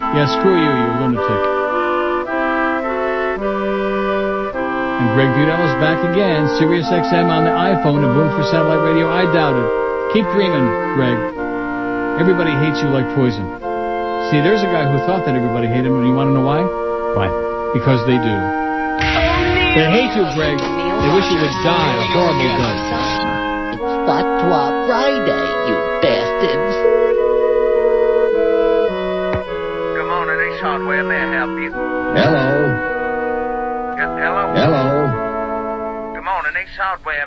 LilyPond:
<<
  \new Staff \with { instrumentName = "flute" } { \time 4/4 \tempo 4 = 53 a'4 d''4 e''4 d''4 | c''2 f''4 d''4 | c''2 ais'2 | f''2 d''2 |
g''4 fis''4 gis''4 ais''4 | gis''4 fis''4 e''2 | dis''4 e''8 dis''8 cis''2 | b'2 gis'4 a'4 | }
  \new Staff \with { instrumentName = "oboe" } { \time 4/4 e'4 d'4 g'8 a'8 b'4 | g'2 a'4 ais'4~ | ais'4 a'4 f'2 | c''2 ais'2~ |
ais'2 cis''2 | c''4 cis''2. | b'2. ais'4 | fis'2 e'2 | }
  \new Staff \with { instrumentName = "clarinet" } { \time 4/4 c'4 g'8 f'8 e'8 fis'8 g'4 | e'4. d'8 c'4 g'4~ | g'4 f'8 dis'8 d'2 | f'1 |
dis'2 f'4 fis'8 f'8 | dis'4 cis'4 gis'4 fis'4~ | fis'4 e'8 fis'8 gis'4 fis'8 e'8 | dis'4 b2 a4 | }
  \new Staff \with { instrumentName = "bassoon" } { \time 4/4 a4 b4 c'4 g4 | c4 c'8 ais8 a4 g8 f8 | dis4 f4 ais,2 | a2 ais2 |
dis'2 cis'4 fis4 | gis4 ais4 cis'8 b8 ais4 | b8 ais8 gis8 fis8 e4 fis4 | b,4 dis4 e4 cis4 | }
>>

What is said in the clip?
Yeah, screw you, you lunatic. And Greg Budell is back again. Sirius XM on the iPhone, a boon for satellite radio. I doubt it. Keep dreaming, Greg. Everybody hates you like poison. See, there's a guy who thought that everybody hated him, and you want to know why? Why? Because they do. They hate you, Greg. They wish you would die a horrible death. It's Fatwa Friday, you bastards. Good morning, Ace Hardware. May I help you? Hello. Yeah, hello? Hello. Good morning, Ace Hardware.